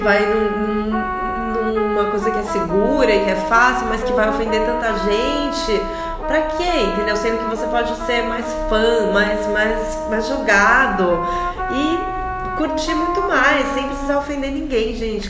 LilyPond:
\new Staff \with { instrumentName = "trombone" } { \time 4/4 \tempo 4 = 135 gis'2 fis'2 | gis'4 fis'8 e'8 dis'2 | fis'4 b8 cis'8 dis'4 e'4~ | e'2 dis'4 e'4~ |
e'4 dis'4 e'4 dis'4~ | dis'1 | fis'4 f'4 fis'2~ | fis'8 dis'8 f'4 cis'2 | }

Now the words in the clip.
vai num- num- numa coisa que é segura e que é fácil, mas que vai ofender tanta gente. Pra quê? Entendeu? Sendo que você pode ser mais fã, mais, mais, mais jogado e curtir muito mais, sem precisar ofender ninguém, gente.